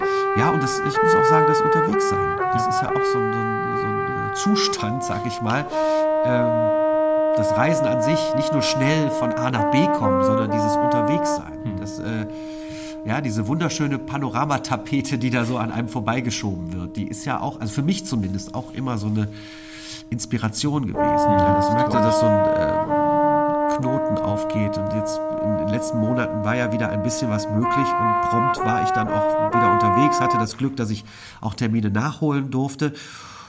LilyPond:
\new Staff \with { instrumentName = "trombone" } { \time 4/4 \tempo 4 = 63 g'4 a'4 g'8 fis'8 g'4~ | g'4 f'4 dis'2~ | dis'2 d'8 c'8 d'4 | dis'1~ |
dis'1~ | dis'2 d'4 dis'4 | d'4 dis'2.~ | dis'4 f'4 fis'8 dis'8 f'4 | }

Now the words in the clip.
Ja, und das, ich muss auch sagen, das Unterwegssein. Das ist ja auch so ein, so ein, so ein äh, Zustand, sag ich mal. Ähm, das Reisen an sich nicht nur schnell von A nach B kommen, sondern dieses Unterwegssein. Hm. Das, äh, ja, diese wunderschöne Panoramatapete, die da so an einem vorbeigeschoben wird, die ist ja auch, also für mich zumindest, auch immer so eine Inspiration gewesen. Ja, Ja, das das merkte, dass so ein ähm, Knoten aufgeht und jetzt in den letzten Monaten war ja wieder ein bisschen was möglich und prompt war ich dann auch wieder unterwegs, hatte das Glück, dass ich auch Termine nachholen durfte